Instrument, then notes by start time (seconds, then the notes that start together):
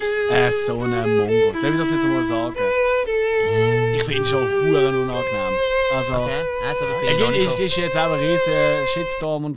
violin
0.00 G#4
0.81 F#4
1.03 G#4
1.28 A4
1.53 E4
2.55 B4
3.05 A4
4.12 G4
5.13 C5
6.18 B4
7.69 C5